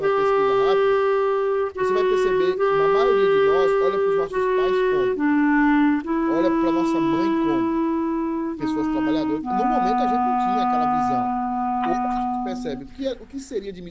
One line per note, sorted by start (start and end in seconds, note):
0.00 1.71 G4
1.75 2.56 F#4
2.56 4.28 G4
4.30 5.15 F#4
5.16 6.02 D4
6.04 8.56 E4
8.56 9.41 D#4
9.41 12.84 B3